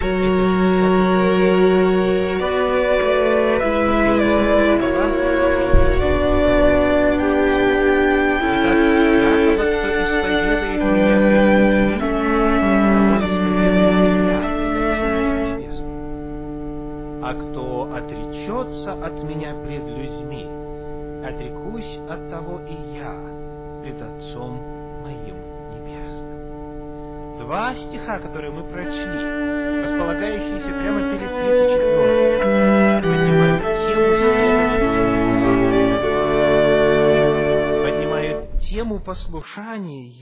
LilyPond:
<<
  \new Staff \with { instrumentName = "violin" } { \time 4/4 \tempo 4 = 50 cis''2 d''4 e''8 d''8 | cis''4 d''4 g''2 | fis''4 g''4 e''4 d''4 | e''4 fis''2.~ |
fis''1~ | fis''1~ | fis''2. e''8 fis''16 g''16 | e''4.~ e''16 d''2~ d''16 | }
  \new Staff \with { instrumentName = "violin" } { \time 4/4 ais'2 b'2 | fis'2 g'4 a'4~ | a'4 b'4 a'2~ | a'1~ |
a'1~ | a'1~ | a'2 b'4. g'8 | a'4. g'8 fis'2 | }
  \new Staff \with { instrumentName = "viola" } { \time 4/4 fis'2. e'4~ | e'4 d'2 e'4 | d'2 cis'4 d'4~ | d'8 cis'8 d'2.~ |
d'1~ | d'1~ | d'1~ | d'8 b8 cis'4 a2 | }
  \new Staff \with { instrumentName = "cello" } { \time 4/4 fis2 b8 a8 gis4 | ais4 b2 cis'4 | d'4 g4 a8 g8 fis4 | a4 d2.~ |
d1~ | d1 | d'4. cis'8 b8 a8 g8 e8 | a4 a,4 d2 | }
>>